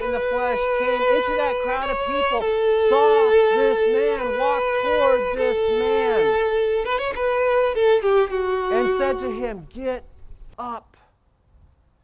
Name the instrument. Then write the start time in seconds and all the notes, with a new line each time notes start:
violin
0.00 B4
1.81 C#5
2.40 A4
4.17 B4
5.37 A4
6.85 B4
6.98 C#5
7.15 B4
7.74 A4
8.02 G4
8.30 F#4